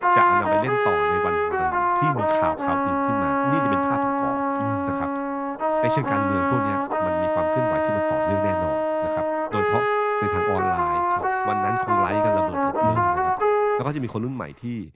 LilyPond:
\new Staff \with { instrumentName = "trombone" } { \time 4/4 \tempo 4 = 139 f'4 dis'8 gis'2 fis'8 | f'4 dis'4 cis'2~ | cis'1~ | cis'4 dis'4 cis'2 |
dis'1~ | dis'2 gis'2~ | gis'8 fis'8 f'4 fis'4. f'8 | dis'4 cis'8 dis'8 f'8 fis'8 gis'4 | }